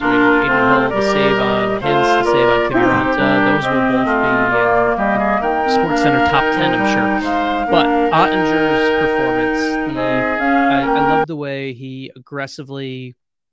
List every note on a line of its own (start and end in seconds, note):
0.00 0.47 A#3
0.00 0.44 D4
0.00 0.89 F4
0.00 0.46 A#4
0.46 0.92 A3
0.46 0.91 C4
0.46 0.89 C5
0.89 1.81 G3
0.89 1.82 G4
0.89 1.80 A#4
0.89 1.34 D5
1.35 1.80 D#5
1.80 2.24 A3
1.80 2.72 F4
1.80 2.24 C5
1.80 2.25 F5
2.24 2.69 A#3
2.24 2.69 A#4
2.24 2.70 D5
2.70 3.18 C4
2.70 3.15 D#4
2.70 4.05 G4
2.70 3.15 C5
3.15 3.61 G3
3.15 3.60 D4
3.15 3.61 A#4
3.60 4.51 C4
3.60 4.04 C4
3.60 4.50 D#5
4.04 4.49 A3
4.04 4.95 F4
4.50 4.96 A#3
4.50 5.64 A#3
4.50 4.95 D5
4.96 5.41 G3
4.96 5.18 G4
4.96 5.41 D#5
5.18 5.41 G#4
5.41 5.86 D#3
5.41 7.20 A#4
5.41 5.87 G5
5.64 5.85 C4
5.85 6.30 A#3
5.85 6.30 D4
5.85 6.32 F5
6.30 6.52 D#3
6.30 7.67 D#4
6.30 7.22 G5
6.56 6.77 F3
6.77 7.21 G3
7.20 7.66 G#3
7.20 7.66 C5
7.20 8.11 F5
7.66 8.11 A#3
7.66 8.12 D4
7.66 9.93 A#4
8.11 9.93 D#3
8.11 10.38 D#4
8.11 9.91 G5
9.94 10.37 C4
9.94 10.81 G#4
9.94 10.39 D#5
10.37 10.83 C#4
10.37 11.24 C#4
10.37 10.84 F5
10.81 11.24 A#3
10.81 11.24 A#4
10.81 11.24 G5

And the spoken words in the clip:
I mean, Adin Hill, the save on Hintz, the save on Kiviranta, those will both be in the Sports Center top 10, I'm sure. But Oettinger's performance, the I, I love the way he aggressively